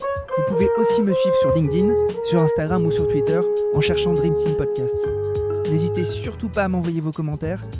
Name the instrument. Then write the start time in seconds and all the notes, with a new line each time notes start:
horn
0.00 C#5
0.29 C5
0.52 A#4
1.08 C5
1.64 G#4
2.13 A#4
2.65 G#4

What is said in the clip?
Vous pouvez aussi me suivre sur LinkedIn, sur Instagram ou sur Twitter en cherchant Dream Team Podcast. N'hésitez surtout pas à m'envoyer vos commentaires,